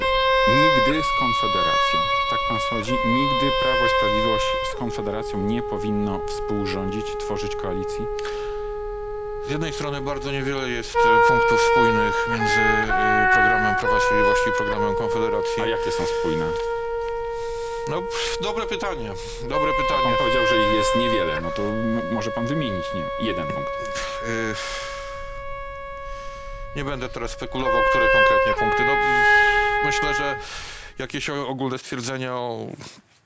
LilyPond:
\new Staff \with { instrumentName = "oboe" } { \time 4/4 \tempo 4 = 63 c''4 cis''2 c''4~ | c''4 gis'2.~ | gis'2.~ gis'8 ais'8~ | ais'4 gis'8 fis'4 b'4 ais'8~ |
ais'1~ | ais'8 c''2 cis''4.~ | cis''1~ | cis''4 c''4 gis'2 | }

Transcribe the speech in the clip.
y, nigdy z Konfederacją, tak pan sądzi, nigdy Prawo i Sprawiedliwość z Konfederacją nie powinno współrządzić, tworzyć koalicji? Z jednej strony bardzo niewiele jest y, punktów spójnych między y, programem Prawa i Sprawiedliwości i programem Konfederacji. A jakie są spójne? No, dobre pytanie. Dobre Pan pytanie. powiedział, że ich jest niewiele. No to może pan wymienić nie, jeden punkt. Y, Nie będę teraz spekulował, które konkretnie punkty. No, myślę, że jakieś ogólne stwierdzenia o